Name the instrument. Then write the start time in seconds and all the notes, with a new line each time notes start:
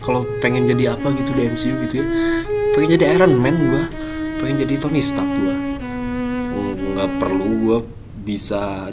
viola
0.00 G#4
0.97 C#4
1.45 D#4
1.96 E4
2.44 G#4
2.92 F#4
3.41 E4
3.92 D#4
4.86 C#4
5.79 B3
6.77 C#4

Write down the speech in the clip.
kalau pengen jadi apa gitu di MCU gitu ya. Pengen jadi Iron Man gue pengen jadi Tony Stark gue nggak perlu gue bisa